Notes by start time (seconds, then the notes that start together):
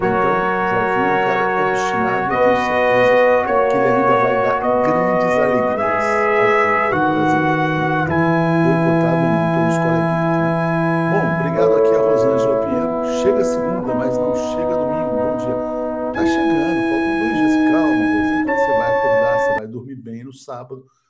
0.00 F#3 F#4 A#4 C#5
2.29 B3 B4 D#5
3.46 A#3 C#5
4.60 B3 B4 D#5
5.75 G#3 G#4 E5
6.91 D#3 F#4 F#5
8.06 E3 E4 G#5
11.52 A3 C#5 F#5
12.67 B3 B4
13.85 D#4
16.13 E4 G#5
17.31 D#4
18.45 C#4 C#5 A5